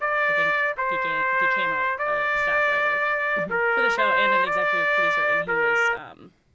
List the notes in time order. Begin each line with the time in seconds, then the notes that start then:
0.00 D5
0.77 C5
1.98 D5
3.49 A#4
3.97 C5
4.46 D5
5.47 A#4